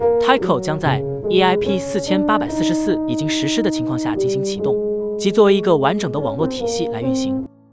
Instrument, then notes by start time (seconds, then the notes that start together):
tuba
0.00 A#3
0.40 F#3
0.85 C#3
1.22 G#3
1.65 C#4
2.06 D4
2.48 D#4
4.15 G3
4.57 G#3
6.17 C#4
6.41 C4
6.60 A#3
7.01 C4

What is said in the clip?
Tyco 将在 EIP 四千八百四十四已经实施的情况下进行启动，即作为一个完整的网络体系来运行。